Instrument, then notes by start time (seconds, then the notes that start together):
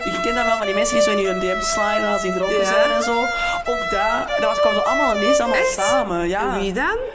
violin
0.00 E5
0.63 D5
1.24 E5
2.42 D5
3.01 F5
3.65 E5
4.28 D5
4.85 E5
5.13 D5
5.44 C5
5.77 D5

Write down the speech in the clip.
Je kent dat wel van die mensen die zo in hun DM sliden als die dronken Ja. zijn en zo. Ook daar... Dat was, kwam zo allemaal ineens allemaal Echt? samen. Ja. En wie dan?